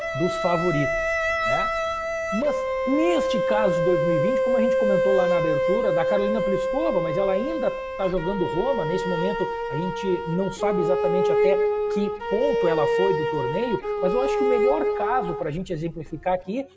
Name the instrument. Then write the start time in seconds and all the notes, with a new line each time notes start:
violin
0.00 E5
2.44 C5
8.16 A#4
10.57 G#4
12.18 A#4
13.81 G#4